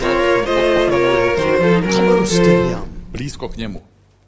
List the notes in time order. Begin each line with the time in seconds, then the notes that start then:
0.00 C4 F4 A#4 C#5
0.24 A#3
0.44 A3 F4 C5 D#5
0.90 A#3 A#4 C#5
1.36 D#3 F#4 C5
1.59 F3 F4 A4
1.72 D#4
1.81 F#3 C#4 A#4
1.95 C4
2.05 A#3
2.28 F3 F4 A4 C5